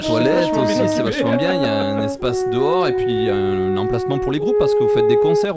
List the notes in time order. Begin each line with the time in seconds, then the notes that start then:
0.00 D#4
1.10 C#4
2.19 F#4
4.36 G#4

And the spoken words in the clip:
toilettes, aussi, c'est vachement bien, il y a un espace dehors et puis il y a un emplacement pour les groupes parce que vous faites des concerts